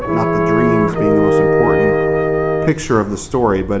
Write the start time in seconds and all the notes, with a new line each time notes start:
0.00 E3 E4 G#4 C#5
0.91 D#3 A#3 G4 D#5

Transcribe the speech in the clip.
not the dreams being the most important picture of the story, but